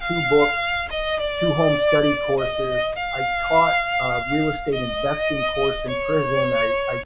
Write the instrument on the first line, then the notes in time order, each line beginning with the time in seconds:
violin
0.00 F5
0.90 D#5
1.19 D5
2.37 D#5
2.95 F5
4.71 D#5
5.87 C#5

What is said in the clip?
two books, two home study courses. I taught a real estate investing course in prison. I, I